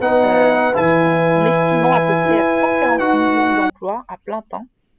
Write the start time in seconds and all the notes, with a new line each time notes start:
0.00 B3 D#4 B4 F#5
0.73 E3 E4 G#5
2.25 E4
2.98 D#4 F#4 F#5